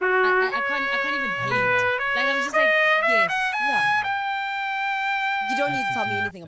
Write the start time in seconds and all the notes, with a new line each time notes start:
0.01 F#4
0.50 C#5
1.50 B4
1.98 C#5
2.52 D#5
3.01 E5
3.28 F#5
3.52 G#5
4.03 G5